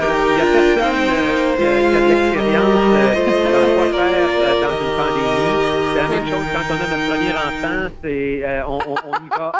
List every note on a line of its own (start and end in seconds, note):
0.00 0.39 D#4
0.00 0.39 G4
0.00 0.78 A#4
0.00 1.56 G5
0.39 0.78 D4
0.39 0.78 F4
0.79 1.19 C4
0.79 1.56 D#4
0.79 2.36 C5
1.19 1.57 A#3
1.57 2.34 G#3
1.57 2.33 F4
1.57 2.37 F5
2.33 3.12 G3
2.33 3.11 G4
2.33 3.13 A#4
2.33 3.92 D#5
3.13 3.91 A3
3.13 4.67 F4
3.13 3.91 C5
3.91 4.69 A#3
3.91 7.81 A#4
3.91 4.69 D5
4.67 7.82 D#3
4.67 6.23 G4
4.67 6.24 D#5
6.25 7.83 D#4
6.25 7.81 G5